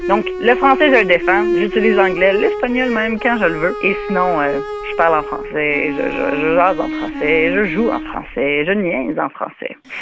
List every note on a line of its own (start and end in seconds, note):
0.00 0.21 F4
0.21 1.18 F#4
1.20 1.68 F4
1.68 2.16 F#4
2.16 2.64 G#4
2.68 3.17 A#4
3.17 5.69 G#4
5.69 6.65 C#4
6.65 7.12 D#4
7.12 7.60 C#4
7.64 8.12 D#4